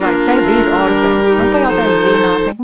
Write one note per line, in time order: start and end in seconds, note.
0.00 0.42 A#3
0.00 1.24 D4
0.00 0.83 F4
0.00 1.68 A#4
0.42 0.85 A3
0.83 1.70 G3
0.83 1.67 G4
1.26 2.52 D#4
1.67 2.52 F3
1.67 2.52 A4
1.67 2.52 C5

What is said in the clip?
vai tev ir ordenis. Man pajautāja zinātnieki,